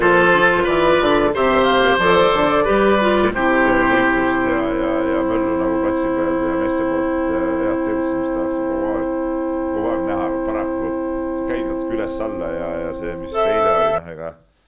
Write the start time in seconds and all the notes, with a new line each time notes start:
0.00 F3 F4 A4 C5
0.63 E3 B4 D5
1.01 D3
1.34 C3 G4 C5 E5
1.63 F5
1.98 F3 A4 D5
2.33 D3
2.64 G3 G4 B4
3.00 F4
3.33 C3 E4 G4 C5
4.66 C4 C5 G5
13.32 A4 E5